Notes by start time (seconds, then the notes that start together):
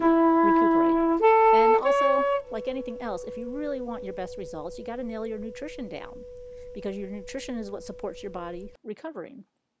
0.00 E4
1.20 A4
1.82 C#5
2.41 B4